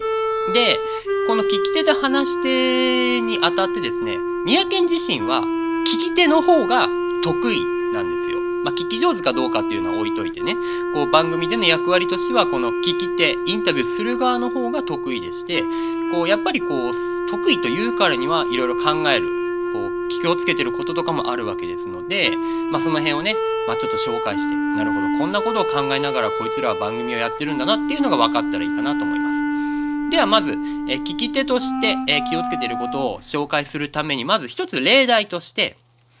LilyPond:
\new Staff \with { instrumentName = "clarinet" } { \time 4/4 \tempo 4 = 58 a'4 g'4 f'2~ | f'4 e'4 f'2~ | f'4 e'4 f'2~ | f'2. e'4 |
f'1~ | f'4. e'4 a'4 d'8~ | d'8 a'2 d'4.~ | d'2~ d'8 c'8 b4 | }